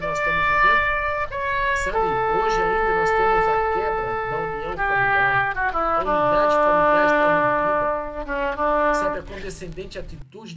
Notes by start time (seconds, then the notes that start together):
0.00 D5
1.30 C#5
1.93 A4
4.76 G4
5.55 F#4
5.72 E4
6.04 D4
8.25 C#4
8.56 D4